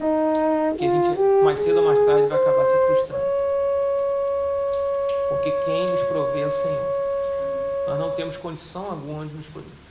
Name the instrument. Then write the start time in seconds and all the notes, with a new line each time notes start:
horn
0.00 D#4
0.79 F4
1.15 G4
1.54 G#4
2.30 C5
3.09 C#5